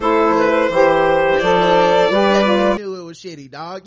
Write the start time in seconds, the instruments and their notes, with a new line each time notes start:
0.00 bassoon A3, saxophone E4, clarinet A4, violin C5
0.36 clarinet B4
0.69 bassoon E3, saxophone G4, clarinet C5
1.39 bassoon F3, saxophone A4, violin D5
2.10 bassoon G3, saxophone G4, clarinet B4
2.43 saxophone F4